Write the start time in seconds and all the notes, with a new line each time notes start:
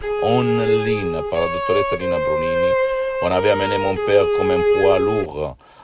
0.01 G#4
1.34 C#5
1.99 C5
3.30 A#4
3.96 G#4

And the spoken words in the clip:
en ligne par la doctoresse Lina Brunini, on avait amené mon père comme un poids lourd